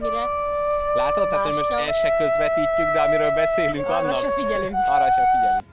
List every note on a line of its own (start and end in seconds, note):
0.00 1.86 D5
1.86 3.74 E5
3.75 4.69 C#5
4.70 5.60 F#5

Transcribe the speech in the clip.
mire. Látod? Tehát, hogy most el se közvetítjük, de amiről beszélünk, arra annak... se figyelünk. Arra se figyelünk.